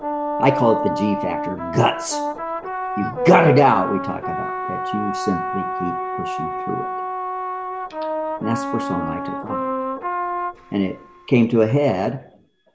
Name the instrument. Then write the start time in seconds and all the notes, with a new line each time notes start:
trombone
0.00 D4
1.57 E4
2.09 D4
2.37 E4
2.63 F#4
3.14 B3
3.70 C#4
4.22 F#4
7.91 D#4
8.40 C#4
9.48 C4
10.01 F4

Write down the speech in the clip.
I call it the G factor guts. You mm-hmm. gut it out, we talk about that you simply keep pushing through it. And that's the persona I took on. And it came to a head